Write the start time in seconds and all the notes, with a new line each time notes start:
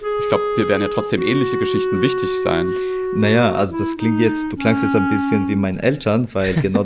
0.00 G#4
1.14 F#4
3.69 E4
3.96 D#4
4.55 C#4